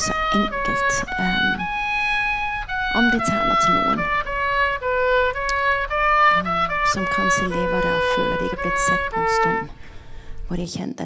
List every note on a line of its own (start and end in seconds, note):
0.00 0.51 D#5
0.51 1.04 C#5
1.06 1.58 F#5
1.58 2.65 G#5
2.68 3.18 F#5
3.18 3.97 E5
3.97 4.23 D5
4.25 4.78 C#5
4.81 5.34 B4
5.34 5.88 C#5
5.89 6.43 D5
6.44 6.68 E5
6.68 6.95 D5
6.95 7.49 C#5
7.50 8.57 B4
8.57 9.10 C#5
9.12 9.66 A4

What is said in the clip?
så enkelt um, Om det taler til noen um, som kanskje lever der og føler de ikke er blitt sett på en stund, hvor de kjente